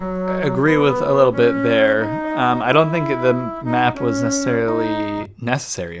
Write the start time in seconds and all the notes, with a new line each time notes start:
0.00 F#3
0.65 B3
1.31 C#4
1.99 D#4
2.66 E4
3.64 D#4
3.94 C#4
4.65 D#4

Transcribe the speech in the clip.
agree with a little bit there. Um, I don't think the map was necessarily necessary.